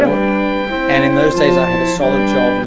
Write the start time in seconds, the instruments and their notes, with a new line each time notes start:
0.00 double bass G3, viola D4, saxophone B4, oboe G5
0.68 double bass C4, viola E4, saxophone C5
1.31 double bass F3, viola F4, oboe A5
1.69 viola E4
1.98 double bass G3, viola D4, saxophone B4, oboe G5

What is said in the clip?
Yeah. And in those days, I had a solid job and